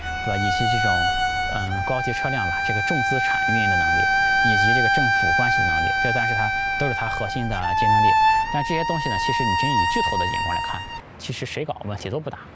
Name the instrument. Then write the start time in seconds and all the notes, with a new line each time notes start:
violin
0.00 F#5
1.69 G5
7.62 A5
8.45 A#5